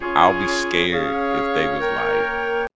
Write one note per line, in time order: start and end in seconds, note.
0.00 0.89 C#3
0.00 0.89 F4
0.00 0.89 G#4
0.00 0.87 C#5
0.89 1.79 C#4
0.89 1.77 G#4
0.89 2.67 C#5
0.89 1.79 F5
1.77 2.67 A#3
1.77 2.67 A#4
1.77 2.67 G5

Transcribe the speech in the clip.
I'll be scared if they was like